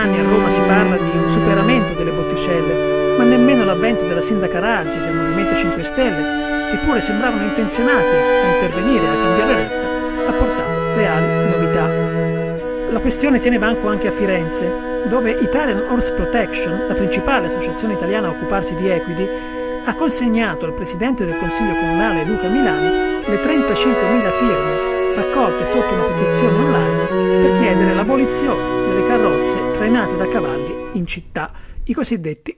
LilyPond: <<
  \new Staff \with { instrumentName = "violin" } { \time 4/4 \tempo 4 = 62 b'4 cis''4 d''2~ | d''4 e''4 fis''2 | g''4 fis''4. e''4.~ | e''4 fis''2.~ |
fis''1~ | fis''2 gis''4 fis''4 | e''2 dis''4 cis''4~ | cis''4 b'2. | }
  \new Staff \with { instrumentName = "violin" } { \time 4/4 g'2 a'2~ | a'1 | b'4 cis''4 b'2~ | b'1~ |
b'1~ | b'1 | cis''2~ cis''8 b'4. | ais'4 fis'2. | }
  \new Staff \with { instrumentName = "viola" } { \time 4/4 d'4 e'4 fis'2~ | fis'4 e'4 d'2~ | d'4 e'4 dis'4 gis'4~ | gis'4 dis'2.~ |
dis'1~ | dis'2 e'4 fis'4 | gis'4 fis'4. gis'16 a'16 gis'4 | fis'8 e'8 dis'2. | }
  \new Staff \with { instrumentName = "cello" } { \time 4/4 g8 fis8 e4 d2~ | d4 cis'4 d'4 cis'4 | b4 a4 b4 e4~ | e4 b2.~ |
b1~ | b2 e'4 dis'4 | cis'8 b8 ais4 b4 e4 | fis4 b,2. | }
>>